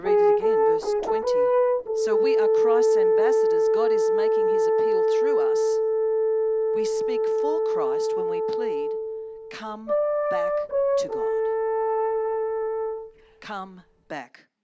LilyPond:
\new Staff \with { instrumentName = "horn" } { \time 4/4 \tempo 4 = 146 gis'4 a'4 gis'8 a'8 b'4~ | b'8 a'2.~ a'8~ | a'1~ | a'1~ |
a'1~ | a'1 | d''2 cis''4 a'4~ | a'1 | }